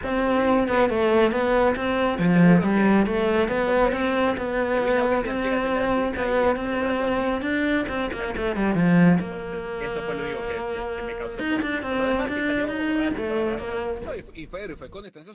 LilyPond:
\new Staff \with { instrumentName = "cello" } { \time 4/4 \tempo 4 = 137 c'4. b8 a4 b4 | c'4 f4 g4 a4 | b4 c'4 b2 | c'2 b4 c'4~ |
c'4 d'4 c'8 ais8 a8 g8 | f4 ais2.~ | ais2 dis'8 d'8 c'4 | d'4 dis'4 a4 ais4 | }